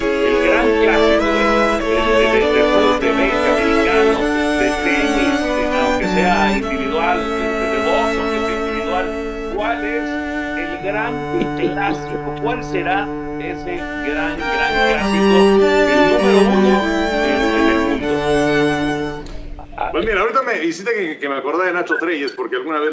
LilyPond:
<<
  \new Staff \with { instrumentName = "violin" } { \time 4/4 \tempo 4 = 100 cis''4. d''8 e''4 cis''4 | d''4 e''2 fis''4~ | fis''4. g''8 a''4 e''4~ | e''1 |
fis''1~ | fis''1 | g''4 ais''4 a''4 ais''8 g''8~ | g''2 fis''2 | }
  \new Staff \with { instrumentName = "violin" } { \time 4/4 gis'4 a'4 b'4 a'4~ | a'8 gis'8 a'2.~ | a'4 b'4 a'2~ | a'1~ |
a'1~ | a'1 | ais'8 c''8 d''2.~ | d''4 cis''4 a'2 | }
  \new Staff \with { instrumentName = "viola" } { \time 4/4 e'1 | d'4 cis'8 d'8 e'8 cis'8 d'4~ | d'2. cis'4~ | cis'1 |
d'1~ | d'1~ | d'4 g'4. fis'8 g'8 fis'8 | e'8 d'8 e'4 d'2 | }
  \new Staff \with { instrumentName = "cello" } { \time 4/4 cis'8 b8 a4 gis4 a4 | b4 a8 b8 cis'8 a8 d'4 | cis'4 b4 fis8 g8 a4~ | a1 |
d'2 d2~ | d2. d'4 | ais8 a8 g4 d'4 g4 | a2 d2 | }
>>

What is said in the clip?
El gran clásico, ¿eh? El, de, de fútbol, de base, de americano, de tenis, eh, aunque sea individual, este, de box, aunque sea individual. ¿Cuál es el gran clásico? ¿Cuál será ese gran, gran clásico? El número uno en, en el mundo. Pues mira, ahorita me hiciste que, que me acordé de Nacho Treyes, porque alguna vez